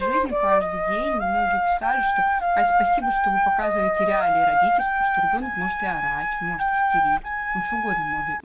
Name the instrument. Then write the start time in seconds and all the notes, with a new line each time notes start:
flute
0.00 C5
0.31 D5
0.60 D#5
1.19 F5
1.81 G5
2.40 F5
3.01 G5
3.61 D#5
4.20 F5
4.78 G5
5.41 G#5
6.58 G5
7.23 G#5